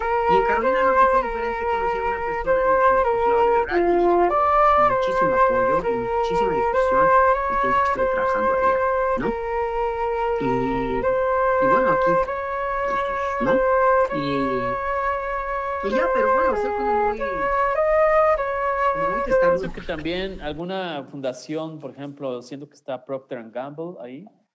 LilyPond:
\new Staff \with { instrumentName = "flute" } { \time 4/4 \tempo 4 = 98 ais'4 c''4 ais'2 | c''4 ais'4 f'4 d''4 | c''4. ais'4. c''4 | cis''4 c''2 ais'4~ |
ais'2 c''2 | cis''2 c''4 cis''4~ | cis''2 c''4 gis'4 | cis''4 dis''4 cis''4. c''8 | }